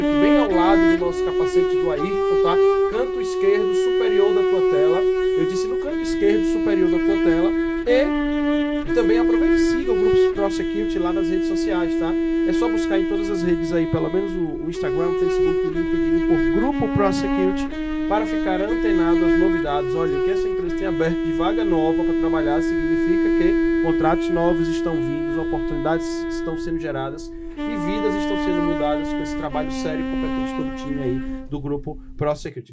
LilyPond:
\new Staff \with { instrumentName = "viola" } { \time 4/4 \tempo 4 = 61 d'8 e'8 fis'4 g'4 fis'4~ | fis'2 e'2 | d'4 e'4 fis'8 e'4.~ | e'2. fis'4 |
e'4 cis'4 dis'4 e'4 | fis'4 e'2.~ | e'1 | d'2 c'2 | }